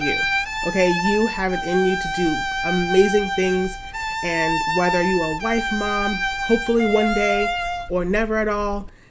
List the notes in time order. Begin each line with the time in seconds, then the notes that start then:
0.00 G5
0.45 A5
1.49 G5
3.93 A5
5.40 G5
6.78 F5